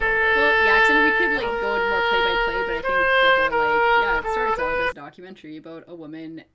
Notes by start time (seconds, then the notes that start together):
0.00 A4
1.41 A#4
2.83 C5
3.51 A#4
4.23 A4
4.57 B4